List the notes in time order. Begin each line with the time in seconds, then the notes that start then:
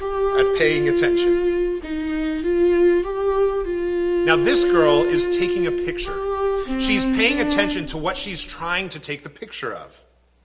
0.00 G4
0.59 F4
1.83 D#4
2.43 F4
3.04 G4
3.64 F4
6.04 G4
6.65 C4
7.27 D4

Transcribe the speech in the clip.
at paying attention. Now, this girl is taking a picture. She's paying attention to what she's trying to take the picture of.